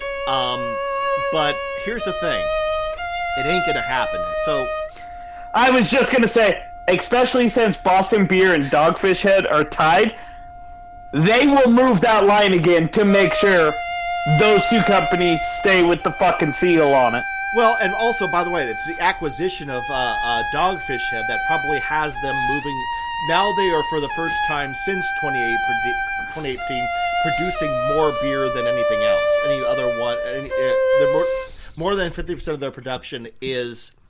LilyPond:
\new Staff \with { instrumentName = "violin" } { \time 4/4 \tempo 4 = 61 cis''2 dis''4 f''4 | dis''4 f''2.~ | f''1~ | f''4~ f''16 dis''8 f''2~ f''16~ |
f''16 g''2.~ g''8. | gis''4 g''4. gis''8 ais''4~ | ais''8 gis''8 g''2 f''4 | dis''8 d''2~ d''8 c''4 | }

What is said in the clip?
Um, but here's the thing. It ain't gonna happen. So I was just gonna say, especially since Boston Beer and Dogfish Head are tied, they will move that line again to make sure those two companies stay with the fucking seal on it. Well, and also, by the way, it's the acquisition of uh, uh, Dogfish Head that probably has them moving. Now they are, for the first time since 2018, producing more beer than anything else. Any other one, any, uh, they're more, more than 50% of their production is